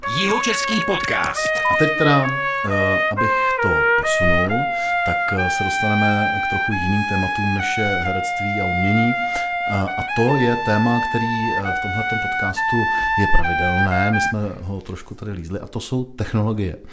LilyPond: \new Staff \with { instrumentName = "trumpet" } { \time 4/4 \tempo 4 = 134 cis''2. dis''4~ | dis''4 cis''4 dis''4 c''4 | ais'4 dis''4 f''2 | g''2. gis''4~ |
gis''4 fis''4 f''2~ | f''2 fis''8 gis''8 a''4~ | a''2 fis''2 | a''2 g''4 f''8 g''8 | }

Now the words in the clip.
Jihočeský podcast. A teď teda, eh, abych to posunul, tak eh, se dostaneme k trochu jiným tématům, než je herectví a umění. A to je téma, který eh, v tomhle podcastu je pravidelné. My jsme ho trošku tady lízli a to jsou technologie.